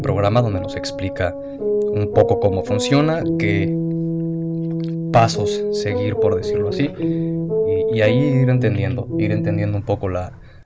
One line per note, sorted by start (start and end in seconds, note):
0.00 0.52 C#3
0.52 1.59 C#4
1.59 2.12 G#3
2.12 2.66 A#3
2.66 3.19 B3
3.20 5.33 E3
5.33 5.86 G#3
5.89 6.14 B3
6.14 6.40 A3
6.41 6.68 G#3
6.68 6.95 F#3
6.98 7.48 E3
7.48 8.02 A3
8.04 8.57 B3
8.57 9.09 B2
9.09 9.63 E3